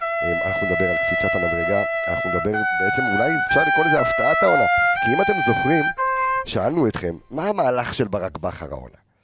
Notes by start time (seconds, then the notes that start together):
0.00 E5
2.52 F#5
3.48 G5
3.98 E5
4.47 F5
4.95 G5
5.97 C5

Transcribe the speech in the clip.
אנחנו נדבר על קפיצת המדרגה, אנחנו נדבר בעצם, אולי אפשר לקרוא לזה הפתעת העונה. כי אם אתם זוכרים, שאלנו אתכם, מה המהלך של ברק בכר העונה?